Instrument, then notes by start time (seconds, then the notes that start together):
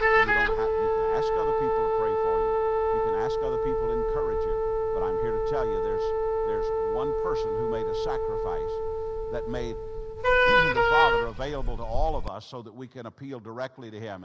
oboe
0.00 A4
0.27 G#4
0.48 A4
10.23 B4
10.75 A#4